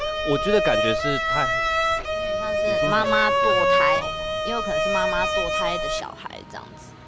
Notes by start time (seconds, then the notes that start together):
0.00 D#5
1.00 E5
2.04 D#5
3.04 C#5
4.01 D#5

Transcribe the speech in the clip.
我觉得感觉是太有点像是妈妈堕胎，也有可能是妈妈堕胎的小孩这样子。